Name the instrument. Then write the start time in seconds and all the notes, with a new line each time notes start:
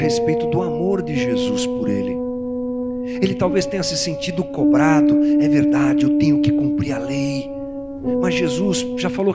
tuba
0.00 A#3
1.13 B3
3.45 C#4
4.57 D4
6.87 C#4
8.04 B3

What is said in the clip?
respeito do amor de Jesus por ele. Ele talvez tenha se sentido cobrado, é verdade, eu tenho que cumprir a lei, mas Jesus já falou